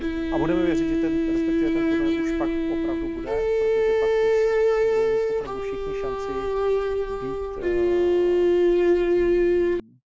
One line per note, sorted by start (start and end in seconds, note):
0.00 3.26 E4
3.26 5.44 A4
5.45 7.62 G4
7.62 9.80 F4